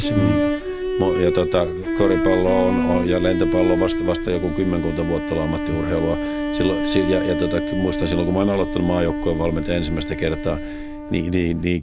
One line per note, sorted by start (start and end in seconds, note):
0.02 0.60 D4
0.60 1.83 F#4
1.84 2.45 E4
2.45 3.06 B3
3.06 4.29 E4
4.31 11.64 D4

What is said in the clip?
SM mm. ja tota, koripallo on, on, ja lentopallo on vasta, vasta joku kymmenkunta vuotta ollut ammattiurheilua. Silloin, ja, ja tota, muistan silloin, kun mä oon aloittanut maajoukkojen valmentaja ensimmäistä kertaa, niin, niin, niin